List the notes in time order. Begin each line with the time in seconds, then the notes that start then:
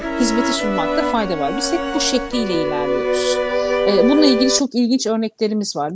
0.00 C#4 E4 A#4 E5
0.58 B3 D4 B4
1.15 A#3 C#4 C#5 F#5
2.30 B3 F#4 B4 D5
3.49 G4